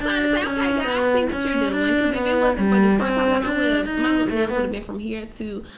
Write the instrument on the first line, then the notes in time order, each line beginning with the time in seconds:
cello
0.00 D4
0.44 C#4
0.84 B3
1.32 C#4
1.72 D4
2.14 B3
2.58 G3
3.00 C4
3.44 D4
3.85 D#4
4.29 A3
4.49 B3